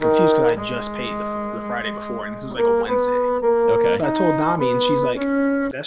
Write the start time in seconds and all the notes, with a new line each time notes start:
0.00 D#3
0.55 G#3
2.56 A#3
2.86 B3
3.41 A#3
4.01 D#4
4.57 B3
5.14 C#4